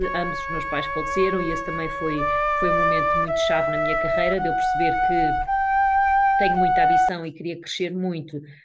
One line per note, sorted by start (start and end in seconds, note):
0.02 2.17 C#5
2.17 3.26 D5
3.27 4.36 E5
4.36 5.45 F#5
5.45 6.55 G5
6.55 7.09 F#5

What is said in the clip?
Ambos os meus pais faleceram e esse também foi, foi um momento muito chave na minha carreira, de eu perceber que tenho muita ambição e queria crescer muito,